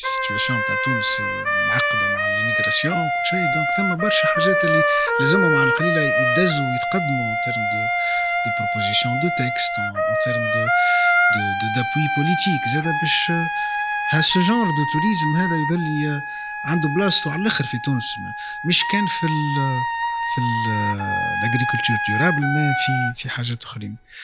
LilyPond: \new Staff \with { instrumentName = "trumpet" } { \time 4/4 \tempo 4 = 83 c''2 d''4 dis''4 | f''4. dis''8 d''4 ais'4 | dis''4 f''2.~ | f''4.~ f''16 dis''4 f''4 g''16~ |
g''4.~ g''16 gis''2 ais''16~ | ais''4.~ ais''16 gis''2~ gis''16~ | gis''2 ais''2~ | ais''4 gis''2 fis''4 | }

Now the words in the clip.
situation تاع تونس معقدة مع l'immigration وكل شيء. donc ثم برشا حاجات اللي لازمهم على القليله يدزوا ويتقدموا en termes de de proposition de textes en termes de de d'appui politique زاد باش ها ce genre de tourisme هذا يظل عنده بلاصته على الآخر في تونس مش كان في في ال agriculture durable ما في في حاجات أخرين.